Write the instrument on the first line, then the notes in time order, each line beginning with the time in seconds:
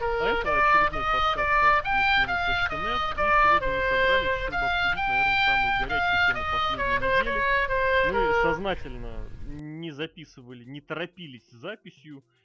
oboe
0.00 A#4
0.45 D5
0.92 D#5
1.37 D5
1.84 G5
2.27 F5
2.69 D#5
3.17 D5
3.60 C5
4.51 F5
4.96 G5
5.89 F5
6.34 D#5
6.77 C#5
7.00 C5
7.25 C#5
7.68 C5
8.13 A#4